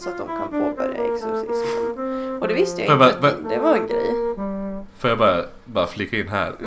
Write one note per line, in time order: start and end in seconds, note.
0.00 0.24 F4
0.26 0.50 E4
0.50 0.75 D4
0.76 0.95 C4
0.95 1.19 A#3
1.19 1.44 A3
1.46 1.95 A#3
1.95 2.41 C4
2.41 3.37 F3
3.42 3.87 A3
3.87 4.36 A#3
4.36 4.84 G3